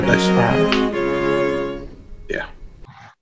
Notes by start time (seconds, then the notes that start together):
0.00 F#3 C#4 A#4 D#5
0.26 C4
0.32 A#3
0.46 G#3 C4 G#4
0.71 F#4
0.90 C#3 G#3 F4 C#5